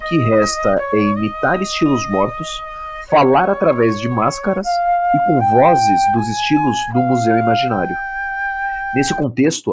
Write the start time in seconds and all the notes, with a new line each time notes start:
0.00 D#5
0.78 C#5
1.15 D#5
3.08 C#5
4.63 F5
5.40 G5
6.15 G#5
6.92 F5
7.69 G5